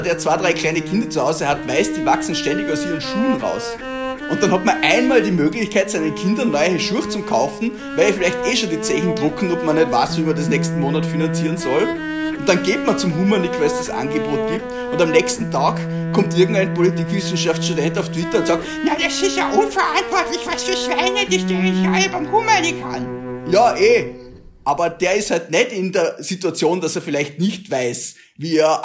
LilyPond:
\new Staff \with { instrumentName = "cello" } { \time 4/4 \tempo 4 = 79 dis2 dis'4 d'4 | c'8 ais8 c'8 d'8 dis'4 gis4~ | gis2~ gis16 cis'8 b8 a8.~ | a16 b4 e2 e'8 dis'16~ |
dis'16 cis'4 b4 a4 b8.~ | b16 e2.~ e8. | e'8 dis'8 cis'4 ais4 b4 | fis4 b,2. | }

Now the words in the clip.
der zwei, drei kleine Kinder zu Hause hat, weiß, die wachsen ständig aus ihren Schuhen raus. Und dann hat man einmal die Möglichkeit, seinen Kindern neue Schuhe zu kaufen, weil vielleicht eh schon die Zechen drucken und man nicht weiß, wie man das nächsten Monat finanzieren soll. Und dann geht man zum Humanik, weil es das Angebot gibt. Und am nächsten Tag kommt irgendein Politikwissenschaftsstudent auf Twitter und sagt, na, das ist ja unverantwortlich, was für Schweine, die stellen sich alle beim Humanik an. Ja, eh aber der ist halt nicht in der Situation, dass er vielleicht nicht weiß, wie er